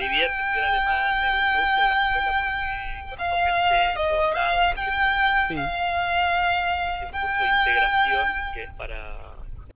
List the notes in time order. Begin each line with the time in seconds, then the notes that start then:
0.00 G5
3.18 F5
3.95 D#5
4.34 F5
4.76 G5
5.56 F5
7.12 G5